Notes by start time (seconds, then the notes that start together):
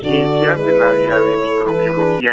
0.00 D3 F#4 A4 D5
0.54 G#3 E4 B4
1.10 A3 C#5
1.40 A4
1.63 E3 B4
1.94 D4 G#4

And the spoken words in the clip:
ciencias del área de microbiología